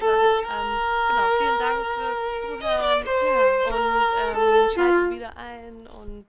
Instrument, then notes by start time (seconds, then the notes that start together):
violin
0.00 A4
0.43 A#4
2.61 D#5
2.80 D5
3.06 C5
3.70 A#4
4.33 A4
4.76 F4